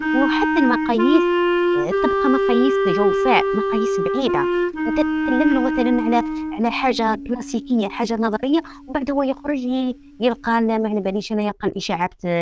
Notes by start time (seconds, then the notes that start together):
0.00 D#4
0.96 F4
1.87 G4
4.24 F4
4.73 D#4
6.57 C#4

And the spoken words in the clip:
إنه حتى المقاييس تبقى مقاييس جوفاء مقاييس بعيدة. تتكلم مثلا على على حاجة كلاسيكية حاجة نظرية وبعد هو يخرج يلقى ما على باليش أنا يلقى الاشاعات